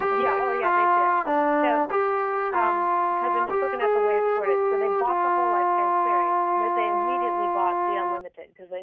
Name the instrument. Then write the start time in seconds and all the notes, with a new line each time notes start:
trombone
0.00 G4
0.63 F4
1.26 D4
1.90 G4
2.53 F4
3.49 G4
3.80 G#4
4.43 G4
5.06 F4